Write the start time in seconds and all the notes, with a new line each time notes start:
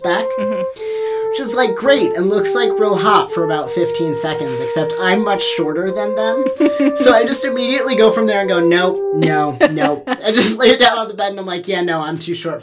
0.00 C5
0.76 A4
1.45 A#4
1.82 A4
2.18 G4
3.27 A4
3.63 A#4
5.87 C5
6.57 D5
7.31 C5
8.41 B4
8.77 G4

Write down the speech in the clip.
back. Mhm. Which is like great and looks like real hot for about 15 seconds, except I'm much shorter than them. so I just immediately go from there and go, nope, no, nope. I just lay down on the bed and I'm like, yeah, no, I'm too short